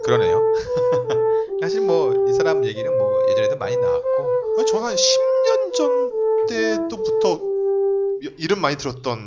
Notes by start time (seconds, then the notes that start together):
0.00 A4
0.65 B4
1.04 A4
1.47 G4
2.74 C5
3.60 B4
4.02 C5
4.22 B4
4.42 A4
4.86 C5
5.69 B4
6.10 A4
6.52 E4
6.95 A4
7.38 G4